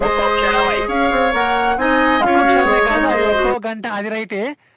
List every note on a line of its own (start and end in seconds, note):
0.00 0.87 G#3
0.00 1.31 G#4
0.00 0.87 C5
0.00 0.89 D#5
0.87 1.10 C#4
0.87 1.76 C#5
0.87 1.33 F5
1.11 1.33 C4
1.32 1.76 A#3
1.32 1.77 A#4
1.32 1.78 F#5
1.76 2.21 C4
1.76 2.22 D#4
1.76 2.25 D#5
1.76 2.20 G#5
2.20 2.64 C#4
2.20 2.43 F4
2.20 2.64 F5
2.26 3.08 C#5
2.43 2.64 F#4
2.64 3.53 G#3
2.64 2.86 G#4
2.64 3.54 D#5
2.89 3.11 D#4
3.08 3.34 G#4
3.08 3.53 C5
3.34 3.54 F#4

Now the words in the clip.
ఒక్కో క్షణమై. ఒక్కో క్షణమే కాదు అది ఒక్కో గంట అది రైటే.